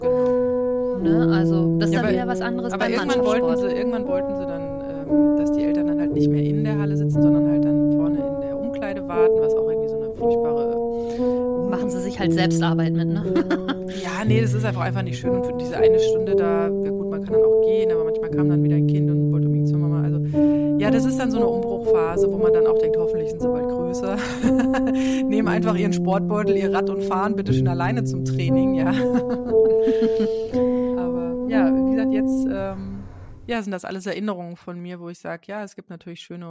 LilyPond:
\new Staff \with { instrumentName = "tuba" } { \time 4/4 \tempo 4 = 59 b4 e4 fis4 b4 | cis'4 d'4 d4 d'4 | cis'4 a4 ais4 b4 | e4 fis4 b,4 b8 a8 |
g4 a4 d2 | d'8 c'8 ais8 a16 g16 a4 b4 | c'4 f4 g4 c4 | c'8 b8 a4 b4 c'4 | }